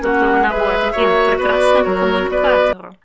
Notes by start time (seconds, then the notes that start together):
0.00 A#3 C#4 F#4 F#5
0.46 G#3 G#4 B4 E5
0.92 A#3 F#4 C#5
1.37 B3 B4 D5
1.83 F#3 A#4 C#5
2.29 B3 B4 D5